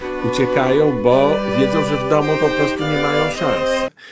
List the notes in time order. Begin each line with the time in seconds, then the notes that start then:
0.00 B3 D4 F#4 B4
1.09 G3 G4 B4 D5
2.20 D#4 C5 G5
2.78 B3 D5 F5
3.33 C4 C5 D#5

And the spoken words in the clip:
Uciekają, bo wiedzą, że w domu po prostu nie mają szansy.